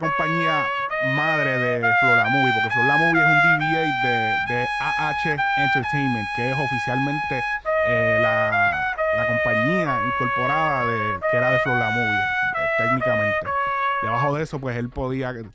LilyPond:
\new Staff \with { instrumentName = "trumpet" } { \time 4/4 \tempo 4 = 134 cis''2 dis''2 | f''4 g''4 gis''4 f''4 | g''2 gis''2 | g''4 gis''2.~ |
gis''4 dis''2 f''8 fis''8 | dis''2 cis''2~ | cis''4 dis''4 fis''2 | e''4 dis''4 cis''2 | }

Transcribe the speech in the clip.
compañía madre de Flora Movie, porque Flora Movie es un DBA de, AH Entertainment, que es oficialmente eh, la, compañía incorporada de, que era de Flora Movie, eh, técnicamente. Debajo de eso, pues él podía, o